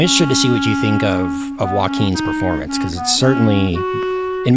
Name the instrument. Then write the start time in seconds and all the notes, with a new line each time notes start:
clarinet
0.00 C#4
1.59 B3
1.83 C#4
2.10 D#4
2.64 C#4
2.93 B3
3.17 C#4
3.72 F#4